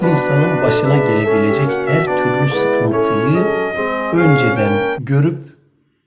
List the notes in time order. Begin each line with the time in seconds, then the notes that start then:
0.00 B3 D4 F#4 B4
0.62 A3
0.80 G#3 B4 E5
1.22 A3 C#4 A4
1.47 G4
1.64 A#3 F#4 F#5
1.86 E5
2.06 B3 D4 D5
2.49 G#3 B3 E4
2.91 A3 C#4 C#5
3.31 G#3 A4 D#5
3.53 F#3
3.73 G#3 C4 G#4
4.16 C#4 F5
4.38 C4
4.55 A#3 A#4 G5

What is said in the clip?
insanın başına gelebilecek her türlü sıkıntıyı önceden görüp